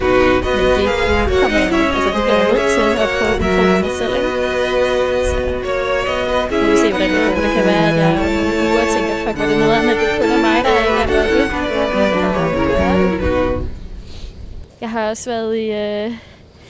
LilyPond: <<
  \new Staff \with { instrumentName = "violin" } { \time 4/4 \tempo 4 = 141 b'4 dis''4 f''4 fis''4 | e''8 dis''4. e''4 fis''4 | e''4 dis''2.~ | dis''4~ dis''16 cis''4 dis''4 e''8.~ |
e''16 fis''4 gis''2 a''8.~ | a''2 fis''4. g''8 | a''4 e''4 fis''4~ fis''16 d''8.~ | d''4 cis''2 b'4 | }
  \new Staff \with { instrumentName = "violin" } { \time 4/4 fis'4 b'2 cis''8 dis''8 | cis''4 c''4 cis''2 | ais'4 b'2.~ | b'4~ b'16 cis''4. b'8 gis'8.~ |
gis'16 b'2. cis''8.~ | cis''2 a'2~ | a'8 b'8 cis''8 b'8 a'4 b'4~ | b'4. ais'16 gis'16 ais'4 fis'4 | }
  \new Staff \with { instrumentName = "viola" } { \time 4/4 dis'4 fis'4 gis'4 fis'8 dis'8 | e'8 fis'8 gis'2 fis'4~ | fis'1~ | fis'2.~ fis'16 e'8.~ |
e'16 dis'4 e'2~ e'8.~ | e'2 d'2 | e'4 a'8 g'8 fis'8 e'8 d'8 cis'8 | b8 d'8 g'8 e'8 cis'8 fis'16 e'16 dis'4 | }
  \new Staff \with { instrumentName = "cello" } { \time 4/4 b,4 b4 ais8 gis8 ais8 c'8 | cis'4 gis4 cis'4 ais4 | fis4 b2.~ | b4~ b16 ais4 b4 cis'8.~ |
cis'16 b8 a8 gis8 fis8 e4 a8.~ | a2 d4 d'4 | cis'8 b8 a4 d'8 cis'8 b8 a8 | g8 fis8 e8 cis8 fis4 b,4 | }
>>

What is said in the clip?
men det kommer jeg jo, altså det bliver jeg jo nødt til at prøve at udfordre mig selv, ikke? Så må vi se, hvordan det går. Det kan være, at jeg om nogle uger tænker, fuck, hvor er det nederen, at det kun er mig, der ikke er oppe. Og så bare må gøre det. Jeg har også været i, øh,